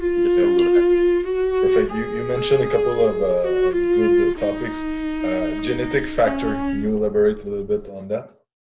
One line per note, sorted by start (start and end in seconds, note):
0.00 1.24 F4
1.24 1.86 F#4
1.89 3.43 G#4
3.43 3.72 F#4
3.72 4.34 F4
4.37 6.24 D#4
6.24 6.86 C#4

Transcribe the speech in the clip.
You just yeah. Google that. Perfect. You you mentioned a couple of uh, of good topics. Uh, genetic factor. Can you elaborate a little bit on that?